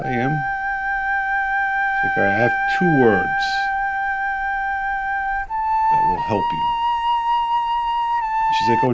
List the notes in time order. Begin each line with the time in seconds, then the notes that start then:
0.00 G5
5.48 A5
6.16 A#5
8.21 A5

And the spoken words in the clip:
I am. He's like, All right, I have two words that will help you. She's like, Oh,